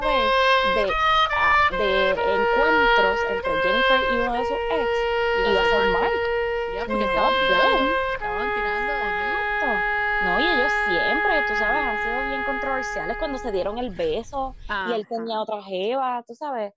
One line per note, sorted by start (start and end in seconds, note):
0.01 0.87 C5
0.88 1.29 D#5
1.29 1.71 D5
1.71 2.14 C5
2.16 3.43 A#4
3.43 4.29 C5
4.33 6.88 A#4
6.88 8.18 C5
8.20 13.81 G#4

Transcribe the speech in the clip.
a ver de, ah, de encuentros entre Jennifer y uno de sus ex, Iba iba a ser Mark. Mark. Ya, porque No, estaban tirándole, estaban tirando de que. No, y ellos siempre, tú sabes, han sido bien controversiales cuando se dieron el beso y él tenía otra jeva, tú sabes.